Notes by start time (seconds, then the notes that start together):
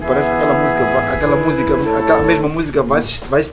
0.00 E3 B3 G#4 E5
1.22 E4 B4
1.83 A3 A4 C#5